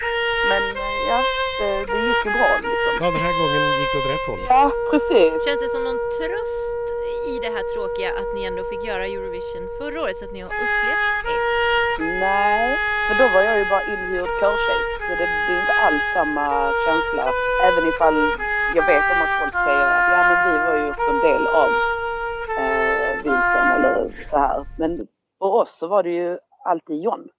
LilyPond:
\new Staff \with { instrumentName = "oboe" } { \time 4/4 \tempo 4 = 80 ais'4 c''4. ais'8 gis'8 ais'8 | c''2 ais'2~ | ais'1~ | ais'2 gis'4 ais'4 |
gis'2. ais'4 | gis'2 ais'4 b'4 | ais'8 gis'8 g'4 f'2 | ais'2 a'4 f'4 | }